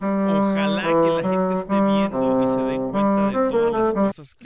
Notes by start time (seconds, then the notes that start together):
0.00 G3
0.82 E3
1.22 F#3
1.68 G3
2.10 C3
2.92 G3
3.32 C4
3.52 A#3
3.71 A3
3.94 G3